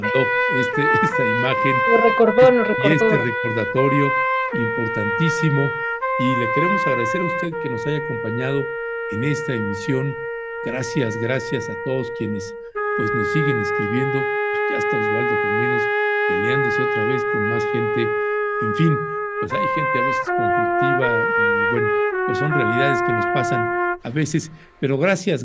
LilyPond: \new Staff \with { instrumentName = "trumpet" } { \time 4/4 \tempo 4 = 80 b'4 a'8 b'8 c''4 b'4~ | b'4 c''4 ais'2 | c''2 ais'2~ | ais'1~ |
ais'4 gis'2.~ | gis'1~ | gis'2 c''4 f'4 | ais'4 gis'8 fis'8 f'2 | }